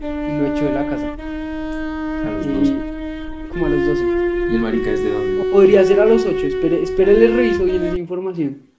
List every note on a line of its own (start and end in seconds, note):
0.00 1.17 D4
1.17 3.52 D#4
3.52 4.68 F4
4.68 7.02 F#4
7.02 7.60 F4
7.67 7.96 D#4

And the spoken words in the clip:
y lo echó de la casa, A los dos. y, como a los 12. ¿Y el marica es de dónde? O podría ser a los 8, espere, espere, le reviso bien esa información.